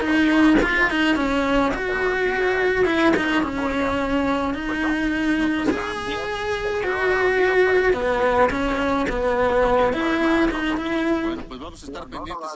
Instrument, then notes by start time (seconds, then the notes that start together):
cello
0.00 D#4
0.62 F4
0.90 D#4
1.16 C#4
1.74 F#4
2.85 E4
3.16 D#4
3.43 C#4
4.54 D#4
5.71 G#4
6.83 F#4
7.93 B3
8.50 C#4
9.09 B3
9.93 E4
10.51 D#4
10.77 E4